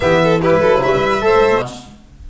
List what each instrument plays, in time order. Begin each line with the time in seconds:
0.00 tuba E3, trombone B3, violin G4 E5
0.23 violin A4
0.41 trombone E4, violin G4 B4
0.60 tuba F#3, violin A4
0.82 tuba G3, violin B4 E5
1.20 tuba A3, trombone A4, violin C5